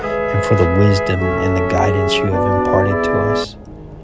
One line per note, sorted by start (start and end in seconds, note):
0.00 1.17 G#3
0.00 1.17 G#4
0.00 1.15 B4
0.00 2.33 E5
1.17 2.31 F#3
1.17 2.29 C#4
1.17 1.72 A4
1.72 2.30 G#4
2.29 3.44 B3
2.29 2.87 D4
2.29 2.88 F#4
2.29 3.44 D5
2.88 3.44 E4
2.88 3.44 G#4